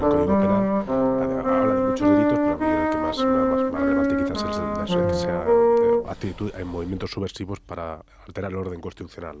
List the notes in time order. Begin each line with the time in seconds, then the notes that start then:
0.00 D3
0.26 G3
0.85 C3
1.42 C4
1.99 D4
2.59 D#4
3.16 C4
3.72 C#4
4.33 G#3
4.87 F3
5.44 A#3